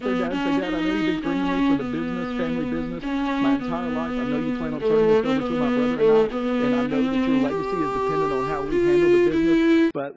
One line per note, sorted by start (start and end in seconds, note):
0.01 0.31 B3
0.31 0.61 C#4
0.62 1.22 D#4
1.22 1.79 C#4
1.79 2.99 B3
3.02 3.59 C#4
3.59 4.79 B3
4.81 5.24 A3
5.24 5.39 C4
5.39 5.97 B3
5.97 6.27 A3
6.31 6.89 B3
6.89 7.49 C4
7.49 8.69 G4
8.71 9.31 F4
9.32 9.91 E4